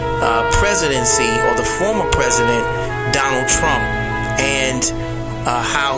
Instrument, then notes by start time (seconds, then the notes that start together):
oboe
0.00 A#4
0.93 A4
1.91 A#4
2.87 G#4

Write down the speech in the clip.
uh, presidency or the former president Donald Trump and uh, how